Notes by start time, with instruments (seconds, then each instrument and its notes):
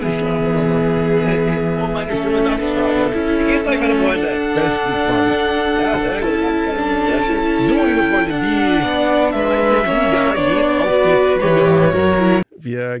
0.00 cello E3, viola B3, violin G#4 E5
2.08 cello A3, viola C#4, violin A4
2.60 cello B3, viola D4
3.13 cello C#4, viola E4
3.64 cello A3, viola C#4
4.13 viola D4, cello D4, violin F#5
6.20 cello C#4, viola E4, violin A5
6.77 viola D4
7.26 viola E4
7.76 violin G5
8.29 viola D4, cello D4, violin F#5
8.82 cello B3, violin D5
9.31 cello G#3, violin B4 E5
9.84 cello A#3, viola C#4, violin C#5
10.34 cello B3, viola D4, violin D5
10.88 viola F#4, violin B4
11.39 cello E3, viola G4, violin C#5
11.90 cello F#3, viola F#4, violin A#4
12.18 viola E4